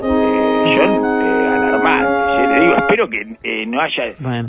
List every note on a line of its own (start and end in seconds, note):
0.00 1.98 C4
0.00 1.98 D#4
0.00 2.95 G#4
0.00 0.99 D#5
1.01 1.98 F#5
1.98 2.95 C#4
1.98 2.95 F5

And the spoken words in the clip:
eh, son eh, alarmantes. eh. Le digo, espero que eh, no haya Bueno.